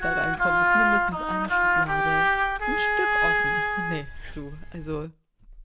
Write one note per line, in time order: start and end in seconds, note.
0.00 0.37 F#4
0.38 1.11 F4
1.11 1.48 D#4
1.49 1.86 F4
1.87 2.60 G4
2.60 4.06 G#4